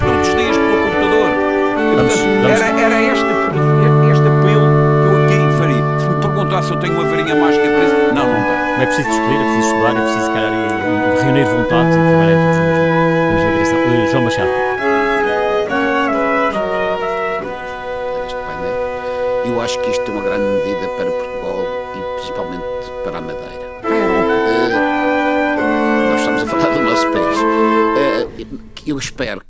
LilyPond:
<<
  \new Staff \with { instrumentName = "trumpet" } { \time 4/4 \tempo 4 = 68 d''2 fis''4 e''4 | d''2.~ d''8. e''16~ | e''16 fis''4 gis''4 a''4 fis''8.~ | fis''4~ fis''16 gis''2~ gis''8.~ |
gis''4.~ gis''16 fis''8 e''8 dis''8 e''8 dis''16~ | dis''1~ | dis''2. e''8 fis''8 | g''4 fis''4 e''8. d''16 c''4 | }
  \new Staff \with { instrumentName = "violin" } { \time 4/4 a'4. g'8 a'4. g'8 | fis'2.~ fis'8. g'16~ | g'16 a'4 b'4 cis''4.~ cis''16~ | cis''16 b'2.~ b'8.~ |
b'8. e''8 dis''8 cis''8 b'8 ais'4 b'16~ | b'1~ | b'2. a'4 | b'4 c''4 b'4 a'4 | }
  \new Staff \with { instrumentName = "saxophone" } { \time 4/4 fis'8 e'8 d'2 cis'4 | a1~ | a16 d'2 e'4.~ e'16~ | e'16 dis'4 e'2~ e'8.~ |
e'16 fis'8 gis'4 cis'4 fis'4~ fis'16~ | fis'1~ | fis'2. e'4 | d'2 e'2 | }
  \new Staff \with { instrumentName = "double bass" } { \time 4/4 d'8 cis'8 b4 a8 g8 a4 | d1~ | d16 d'8 cis'8 b4 a4.~ a16~ | a16 b4 e2 e'8.~ |
e'16 dis'8 cis'8 b8 ais8 gis8 fis4 b16~ | b1~ | b2. c'4 | b4 a4 gis4 a4 | }
>>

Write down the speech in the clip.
todos os dias pelo computador. Vamos, Portanto, vamos... Era, era este, este apelo que eu aqui faria. Se me perguntar se eu tenho uma varinha mágica para isso, não, não tenho. Mas é preciso discutir, é preciso estudar, é preciso, calhar, reunir vontades e trabalhar em todos no mesmo, na mesma direção. Uh, João Machado. Em primeiro lugar, bom dia a todos, bom dia, senhores ouvintes, bom dia, meus colegas de painel. Eu acho que isto é uma grande medida para Portugal e principalmente para a Madeira. Para a Europa. Uh, nós estamos a falar do nosso país. Eh, eu espero